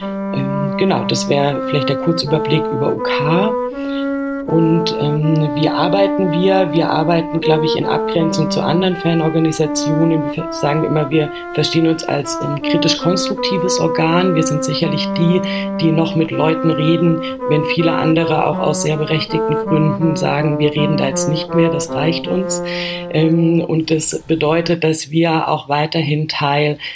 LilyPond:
\new Staff \with { instrumentName = "bassoon" } { \time 4/4 \tempo 4 = 81 g2 c'4 a4 | b4 cis'4 a4 d'4~ | d'2 ais8 a8 g4 | g'4 d'4 e'4 f'4~ |
f'8 e'8 d'8 c'8 b4 c'4 | g2 c'4. b8 | c'8 e8 fis8 gis8 a8 g8 fis8 d8 | g8 f8 e8 c8 f2 | }